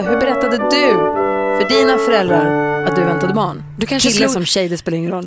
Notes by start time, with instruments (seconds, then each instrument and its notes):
0.00 tuba A#3, trombone C#4, horn D5, trumpet F#5
0.29 horn C#5, trumpet E5
0.57 tuba B3, trombone D4, horn F#4, trumpet D5
0.86 tuba A3
1.13 tuba G3, horn B4, trumpet E5
1.69 tuba A3, trombone C#4, horn A4
2.27 tuba D3, trombone D4, trumpet F#5
2.81 trombone C#4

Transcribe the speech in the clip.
Hur berättade du för dina föräldrar att du väntade barn. Du kanske Kille slog- som tjej, det spelar ingen roll.